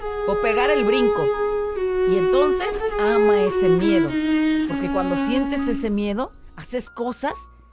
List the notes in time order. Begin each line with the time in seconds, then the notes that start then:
0.00 G#4
1.76 F#4
2.60 G#4
2.80 A4
2.90 G#4
3.50 F#4
3.81 E4
4.08 D#4
4.68 C#4